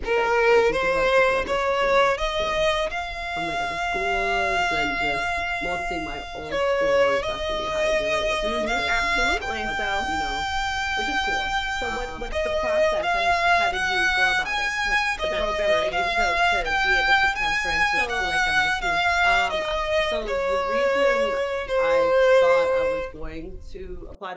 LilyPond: \new Staff \with { instrumentName = "violin" } { \time 4/4 \tempo 4 = 83 ais'4 c''4 cis''4 dis''4 | f''1~ | f''4 cis''4 dis''2 | f''4 g''2.~ |
g''4 dis''4 f''4 fis''4 | gis''4 dis''4 f''4 g''4 | gis''4 fis''4 f''4 dis''4 | cis''2 c''2 | }